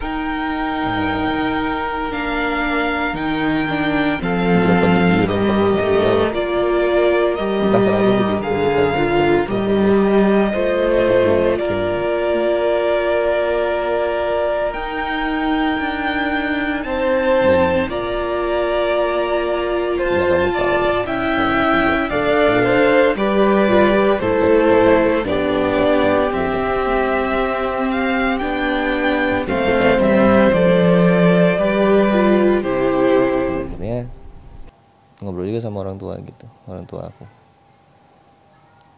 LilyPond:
<<
  \new Staff \with { instrumentName = "violin" } { \time 4/4 \tempo 4 = 57 g''2 f''4 g''4 | f''4 dis''4 d''4 dis''4 | f''4 dis''2 d''4~ | d''2 g''2 |
a''4 ais''2 a''4 | g''4 f''4 d''4 c''4 | d''4 e''4. f''8 g''4 | f''8 e''8 d''2 c''4 | }
  \new Staff \with { instrumentName = "violin" } { \time 4/4 ais'1 | a'4 ais'2.~ | ais'2 c''4 ais'4~ | ais'1 |
c''4 d''2 c''8 d''8 | e''4 d''8 c''8 b'4 a'4 | g'1 | c''2 b'4 g'4 | }
  \new Staff \with { instrumentName = "viola" } { \time 4/4 dis'2 d'4 dis'8 d'8 | c'4 g'4 f'4 g'4 | gis'8 f'8 g'4 f'2~ | f'2 dis'2~ |
dis'4 f'2. | e'4 a'4 g'8 f'16 g'16 e'4 | d'4 c'2 d'4 | c'4 a'4 g'8 f'8 e'4 | }
  \new Staff \with { instrumentName = "cello" } { \time 4/4 dis'2 ais4 dis4 | f4 g8 a8 ais4 g4 | d4 g4 a4 ais4~ | ais2 dis'4 d'4 |
c'4 ais2 f'4 | cis'4 d'4 g4 a4 | b4 c'2 b4 | a8 g8 f4 g4 c4 | }
>>